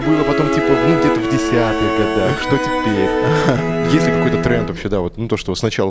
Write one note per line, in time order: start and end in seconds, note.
0.00 0.60 C#4
0.00 2.35 E4
0.00 1.20 G#4
0.00 1.18 E5
0.60 1.19 B3
1.19 2.36 A3
1.19 2.38 C#5
1.19 3.54 F#5
2.36 3.57 B3
2.36 3.54 D#4
2.36 2.94 B4
2.94 3.53 A4
3.54 4.75 E3
3.54 4.72 B3
3.54 4.74 G#4
3.54 4.72 E5